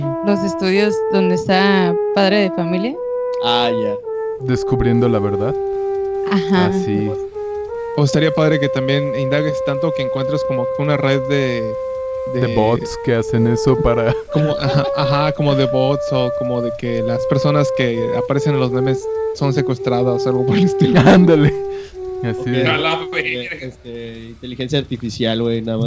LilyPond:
\new Staff \with { instrumentName = "horn" } { \time 4/4 \tempo 4 = 82 e'4 a'4 gis'4 e'4 | b'4. a'8 g'2~ | g'2 gis'8 ais'8 c''4~ | c''1~ |
c''4. ais'8 a'4. d''8 | cis''4 d''2 c''4~ | c''8 b'8 a'8 g'8 a'8 fis'8 g'4~ | g'2 fis'2 | }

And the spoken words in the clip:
los estudios donde está padre de familia. Ah, ya. Descubriendo la verdad. Ajá. Así. O estaría padre que también indagues tanto que encuentres como que una red de... De bots que hacen eso para... Como, ajá, ajá, como de bots o como de que las personas que aparecen en los memes son secuestradas o algo por el estilo. Ándale. Así de- la este, inteligencia artificial, güey, nada más.